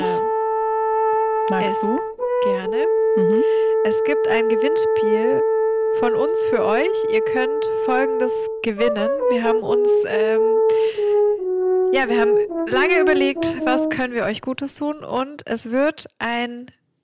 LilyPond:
\new Staff \with { instrumentName = "horn" } { \time 4/4 \tempo 4 = 137 a'1~ | a'4 b'4 a'2~ | a'1~ | a'1~ |
a'1 | d''8 cis''8 b'8 a'8 gis'4 a'4~ | a'4 gis'4 fis'4. gis'8~ | gis'8 e'8 fis'4. e'8 dis'4 | }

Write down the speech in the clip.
euch. Magst es, du? Gerne. Mhm. Es gibt ein Gewinnspiel von uns für euch. Ihr könnt folgendes gewinnen. Wir haben uns, ähm, ja, wir haben lange überlegt, was können wir euch Gutes tun und es wird ein